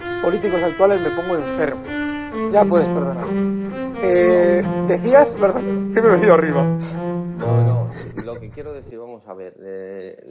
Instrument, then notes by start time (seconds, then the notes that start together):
double bass
0.00 F4
0.42 E4
0.92 F4
1.38 C4
1.87 D4
2.32 A3
2.56 G3
2.76 F3
3.25 G3
3.71 C4
3.93 A#3
4.18 A3
4.40 G3
4.63 F3
5.09 A#3
5.36 G#3
5.58 G3
6.04 F3
6.50 E3
6.95 F3
7.42 A#2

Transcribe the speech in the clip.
políticos actuales, me pongo enfermo. Ya puedes perdonar. Eh, ¿Decías, perdón, que me he venido arriba? No, no, lo que quiero decir, vamos a ver.